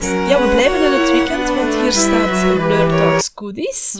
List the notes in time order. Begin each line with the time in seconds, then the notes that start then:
0.00 F#3 C#4 A#4 F#5
0.32 G#3 B4
0.64 A#3 F#4 C#5
0.96 E4
1.27 B3 D4 B4
1.59 A3
1.92 G3 E4 E5
2.24 F#3 F#4
2.55 E3 G4 B4
2.90 A#4 C#5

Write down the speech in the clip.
ja, we blijven in het weekend, want hier staat Leurdags Goodies.